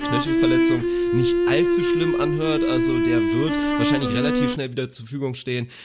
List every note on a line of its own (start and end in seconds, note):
0.00 0.25 D4
0.25 0.79 E4
0.80 2.40 F4
2.41 3.47 E4
3.47 4.00 D4
4.00 4.54 B3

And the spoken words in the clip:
Knöchelverletzung nicht allzu schlimm anhört. Also der wird wahrscheinlich relativ schnell wieder zur Verfügung stehen.